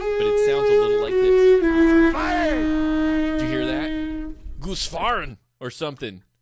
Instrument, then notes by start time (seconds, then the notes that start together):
viola
0.00 G#4
1.09 F#4
1.61 E4
2.15 D#4